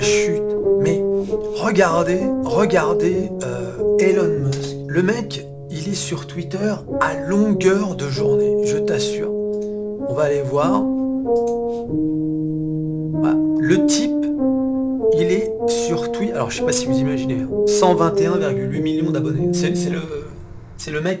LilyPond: \new Staff \with { instrumentName = "tuba" } { \time 4/4 \tempo 4 = 96 gis4 g4 gis4 cis'8 c'8 | ais8 gis8 fis4 gis4 cis4~ | cis2. cis'4 | fis4 gis2. |
cis'4 c'4 ais4 dis4~ | dis4 dis'4 d'4 c'4 | a4 ais4. b8 c'4 | gis4 g4 dis4 f4 | }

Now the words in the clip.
chute. Mais regardez, regardez euh, Elon Musk. Le mec, il est sur Twitter à longueur de journée, je t'assure. On va aller voir. Le type, il est sur Twitter. Alors, je sais pas si vous imaginez. 121,8 hein. millions d'abonnés. C'est le, mec